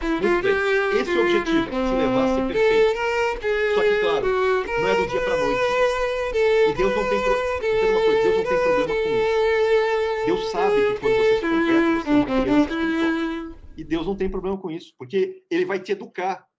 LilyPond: \new Staff \with { instrumentName = "violin" } { \time 4/4 \tempo 4 = 142 e'8 f'8 g'4. f'4 e'8 | c'2 a'4 ais'4 | gis'2 fis'4 ais'4 | b'2. a'4 |
b'2 a'2 | b'4 a'2.~ | a'4 gis'4 a'4 e'4~ | e'8 d'8 c'8 d'8 e'2 | }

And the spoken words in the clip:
Muito bem. Esse é o objetivo, te levar a ser perfeito. Só que, claro, não é do dia para a noite, gente. E Deus não tem. Pro... Entenda uma coisa: Deus não tem problema com isso. Deus sabe que quando você se converte, você é uma criança espiritual. E Deus não tem problema com isso, porque ele vai te educar.